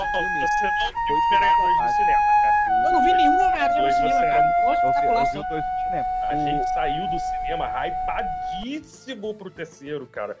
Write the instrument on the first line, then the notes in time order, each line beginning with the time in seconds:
flute
0.00 G#5
0.94 A#5
1.79 G#5
2.67 F#5
3.59 F5
5.33 F#5